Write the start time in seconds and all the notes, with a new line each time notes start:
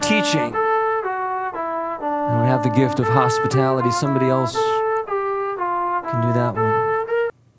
0.00 D4
0.53 A4
1.03 F#4
1.54 E4
2.00 D4
3.01 A4
3.51 G4
3.79 F4
4.03 E4
4.54 A4
5.07 G4
5.57 F4
6.03 E4
6.55 A4
7.07 A#4